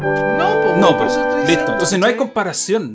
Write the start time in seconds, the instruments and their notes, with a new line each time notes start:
0.00 tuba G3, trombone D4, horn B4, trumpet G5
0.48 tuba A3
0.99 tuba B3
1.44 tuba C#4, trombone E4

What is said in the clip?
No, no por eso estoy listo. diciendo. Entonces no hay comparación.